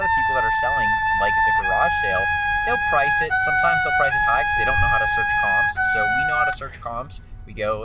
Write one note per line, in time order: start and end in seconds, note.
0.00 1.62 A5
1.62 3.27 G#5
3.28 4.10 F#5
4.10 5.74 G#5
5.75 6.57 F#5